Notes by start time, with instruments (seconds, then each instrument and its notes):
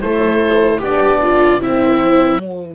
0.00 double bass A3, horn E4, viola A4, oboe C5
0.78 double bass B3, horn D4, viola G4, oboe D5
1.22 viola F4
1.60 horn C4, double bass C4, viola E4, oboe E5